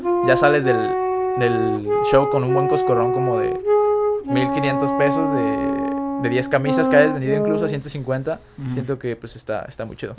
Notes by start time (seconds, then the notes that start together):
0.00 F4
0.58 F#4
1.84 G#4
2.42 F#4
3.61 G#4
4.21 C#4
6.60 C4
7.19 G#3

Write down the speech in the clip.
Ya sales del, del show con un buen coscorrón como de 1500 pesos de, de 10 camisas que hayas vendido incluso a 150. Ujú. Siento que pues está, está muy chido.